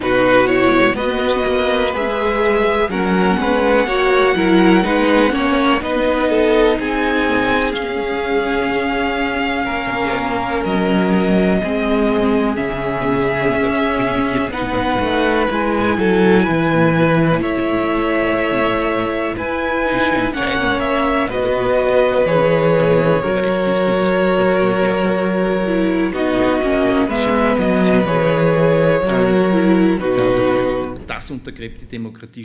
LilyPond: <<
  \new Staff \with { instrumentName = "violin" } { \time 4/4 \tempo 4 = 62 b'8 cis''8 dis''4 e''4 fis''4~ | fis''2 dis''4 gis''4 | f''2. dis''4~ | dis''4 e''2 fis''4 |
gis''2 e''2 | gis''4 fis''8 e''8 dis''4 cis''4~ | cis''2. dis''4 | e''8 dis''8 cis''2 b'4 | }
  \new Staff \with { instrumentName = "violin" } { \time 4/4 fis'4 b'2 ais'8 b'8 | cis''8 ais'8 b'8 cis''8 b'8 a'8 gis'4~ | gis'2 ais'2 | gis'2. b'4~ |
b'8 a'8 b'4 cis''2 | b'4 cis''4 b'2 | ais'2. fis'4 | b'2 ais'4 fis'4 | }
  \new Staff \with { instrumentName = "viola" } { \time 4/4 dis'8 e'8 fis'4 gis'4 cis'4 | fis'8 e'8 dis'8 cis'8 dis'2 | cis'1 | c'4 cis'2 dis'4 |
e'1~ | e'8 dis'8 cis'4 fis'4 gis'4 | fis'2~ fis'8 e'8 dis'8 cis'8 | b4 gis'4 fis'8 e'8 dis'4 | }
  \new Staff \with { instrumentName = "cello" } { \time 4/4 b,4 b8 ais8 gis4 fis8 gis8 | ais8 fis8 gis8 ais8 b4 c'4 | cis'2 ais4 fis4 | gis4 cis4 cis'4 b8 a8 |
gis8 fis8 e4 a2 | e'4 ais4 b4 e4 | fis2. b8 ais8 | gis8 fis8 e4 fis4 b,4 | }
>>